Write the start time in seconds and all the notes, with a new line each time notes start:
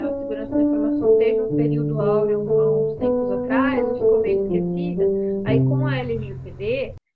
0.00 C#4
0.51 D4
1.02 A3
1.49 D3
1.98 G#3
2.47 A3
3.00 B3
3.48 C4
3.74 B3
4.00 A3
4.25 G3
4.49 F3
4.96 G3
5.47 C3